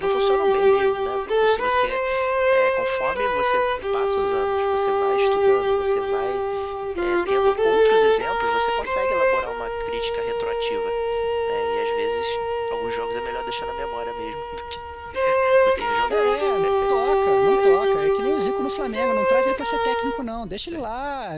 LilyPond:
\new Staff \with { instrumentName = "violin" } { \time 4/4 \tempo 4 = 95 g'2 a'8 b'8 c''4~ | c''4 b'4 g'2~ | g'2. f'8 g'8 | a'4 ais'4 c''4 ais'4~ |
ais'1~ | ais'1 | c''4 ais'8 gis'8 g'2~ | g'2 c''4 ais'4 | }